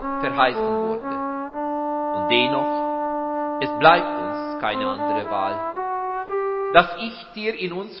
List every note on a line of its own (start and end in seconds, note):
0.00 0.51 C#4
0.51 1.00 A3
1.00 1.52 C#4
1.52 4.65 D4
4.72 4.96 C4
4.96 5.22 D4
5.24 5.75 E4
5.75 6.27 F#4
6.28 6.81 G4